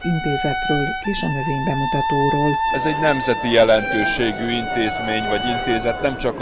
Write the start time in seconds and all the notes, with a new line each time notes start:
0.00 F#5
1.03 A5
3.67 G5
4.20 F#5